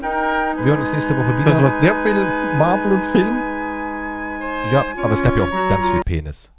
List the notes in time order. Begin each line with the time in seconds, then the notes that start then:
0.00 D#4 A#4 G5
0.53 G#3 B4 G#5
4.39 C5
4.94 C#4 F4 C#5
5.50 F#3 F#4 A#5
5.79 F4